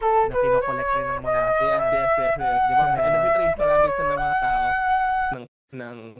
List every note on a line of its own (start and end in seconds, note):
0.01 0.30 A4
0.33 0.61 B4
0.61 1.20 C#5
1.23 1.78 D#5
1.78 2.37 E5
2.38 2.96 F#5
2.96 3.55 E5
3.58 3.86 D5
3.86 4.16 C#5
4.17 5.34 F#5